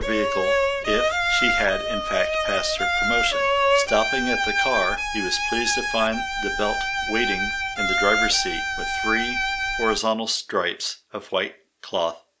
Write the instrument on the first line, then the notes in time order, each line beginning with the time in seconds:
violin
0.02 C#5
0.84 D#5
1.10 F5
1.68 D#5
2.78 F5
3.31 C#5
3.87 G5
4.97 G#5
6.11 G5
7.76 F5
8.32 G5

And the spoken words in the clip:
vehicle if she had in fact passed her promotion. Stopping at the car, he was pleased to find the belt waiting in the driver's seat with three horizontal stripes of white cloth